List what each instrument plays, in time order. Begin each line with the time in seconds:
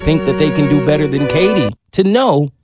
0.00 cello F#3, viola F#4, violin A#4 C#5
1.14 cello B3, violin B4 D5